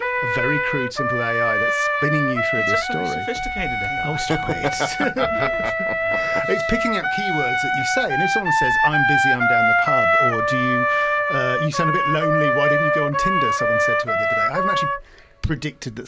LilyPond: \new Staff \with { instrumentName = "trumpet" } { \time 4/4 \tempo 4 = 128 b'2 d''2~ | d''4 e''4 fis''2~ | fis''2. e''4~ | e''2. fis''4~ |
fis''4~ fis''16 g''8. a''4 g''4 | f''4 e''4 d''2~ | d''4 cis''4 d''2 | cis''4 d''4 e''4 cis''4 | }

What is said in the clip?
a very crude, simple AI that's spinning you through It's this a story. sophisticated AI. Oh, stop it. it's picking out keywords that you say. And if someone says, I'm busy, I'm down the pub, or do you, uh, you sound a bit lonely, why didn't you go on Tinder? Someone said to her the other day. I haven't actually predicted that